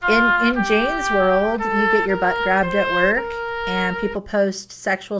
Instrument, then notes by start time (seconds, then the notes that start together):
oboe
0.01 F4
0.54 G4
1.58 A4
2.08 A#4
2.62 C5
3.15 A#4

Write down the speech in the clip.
In in Jane's world, you get your butt grabbed at work and people post sexual